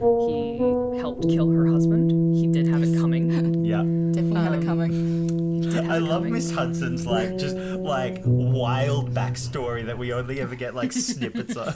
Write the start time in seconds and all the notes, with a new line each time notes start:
0.00 A#3
0.57 B3
1.20 E3
7.08 F#3
8.24 B2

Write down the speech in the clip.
He helped kill her husband. He did have it coming. Yeah. Definitely had it Um, coming. He did have I love. Miss Hudson's like just like wild backstory that we only ever get like snippets of.